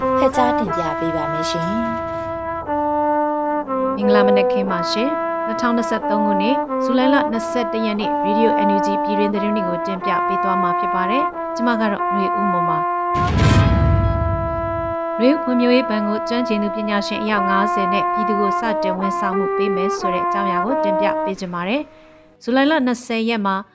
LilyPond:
\new Staff \with { instrumentName = "trombone" } { \time 4/4 \tempo 4 = 90 c'8 d'8 e'2. | d'4. c'8 b4 e'4~ | e'4 d'4 c'8 d'8 e'4 | d'2 e'4 f'4~ |
f'4 e'4 f'2 | e'1~ | e'2 f'2 | dis'8 f'8 g'4 f'4 dis'4 | }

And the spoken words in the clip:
ဖက်ကြားတင်ပြပေးပါမယ်ရှင်။မင်္ဂလာမနက်ခင်းပါရှင်။ 2023ခုနှစ်ဇူလိုင်လ 22ရက်နေ့ရေဒီယို NUG ပြည်တွင်းသတင်းတွေကိုတင်ပြပေးသွားမှာဖြစ်ပါတယ်။ ကျွန်မကတော့ຫນွေဦးမုံပါ။ နွေဖွံ့ဖြိုးရေးဘဏ်ကိုကျွမ်းကျင်သူပညာရှင်အယောက်90နဲ့ပြည်သူကိုစတင်ဝန်ဆောင်မှုပေးမယ်ဆိုတဲ့အကြောင်းအရာကိုတင်ပြပေးကြပါမယ်။ ဇူလိုင်လ20ရက်မှာ